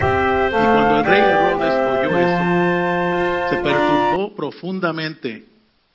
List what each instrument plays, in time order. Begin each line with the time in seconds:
0.00 double bass C4, saxophone G4, clarinet C5, flute E5
0.50 double bass A3, saxophone A4, flute F5
1.02 double bass B3, saxophone G4, clarinet D5, flute G5
1.58 double bass C4, clarinet C5, flute E5
2.07 double bass F3, saxophone F4, flute A5
3.11 double bass F4
3.63 double bass D4, clarinet D5, flute A#5